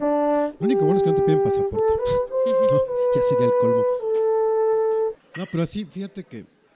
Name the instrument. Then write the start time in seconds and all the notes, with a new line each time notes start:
horn
0.00 D4
0.60 G4
1.73 A4
1.98 B4
2.30 C5
2.87 B4
3.99 A4